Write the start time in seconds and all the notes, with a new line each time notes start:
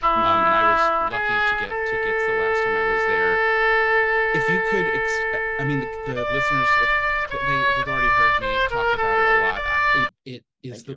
0.02 E4
1.11 G#4
1.69 A4
6.15 D5
7.30 C#5
7.86 D5
8.41 C5
8.70 A#4
8.97 A4
9.55 D5